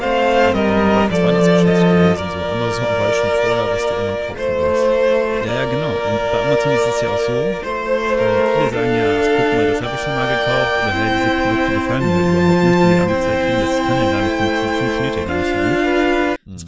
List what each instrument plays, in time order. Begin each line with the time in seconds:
0.00 cello A3, viola C4, violin C5 F5
0.53 cello G3, violin A#4 D#5
1.08 cello F3, viola F4, violin A4 D5
1.65 violin D#5
2.16 cello A#3, violin A#4 D5
4.36 cello A3, violin C5
5.43 cello A#3, violin A#4 D5
7.62 cello A3, violin C5
8.17 violin A#4
8.72 cello D4, violin A4 F5
9.82 cello A#3, violin D5 G5
10.89 cello C4, viola E4, violin C5
11.99 cello F3, viola F4, violin A5
13.07 cello C4, viola E4, violin G5
14.20 cello A3
15.27 cello D4, viola F4, violin F5
15.84 violin B4